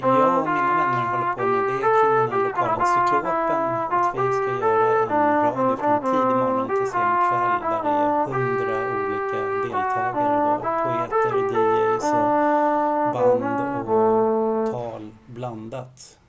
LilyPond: \new Staff \with { instrumentName = "trombone" } { \time 4/4 \tempo 4 = 130 c'4 f'2 g'4 | a'4 g'8 f'16 e'16 f'4 e'4~ | e'8 f'8 g'4 a'4 d'4 | c'8 d'8 c'4. g'8 f'4~ |
f'8 e'8 d'4 g'2~ | g'4 fis'4 d'4 e'4 | a'8 g'8 a'4 d'2~ | d'8 b8 cis'4 a2 | }